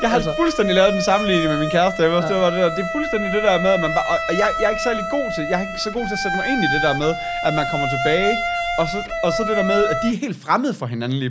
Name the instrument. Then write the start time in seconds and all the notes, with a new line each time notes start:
violin
0.00 D#5
1.82 E5
5.98 G5
7.01 F5
9.08 E5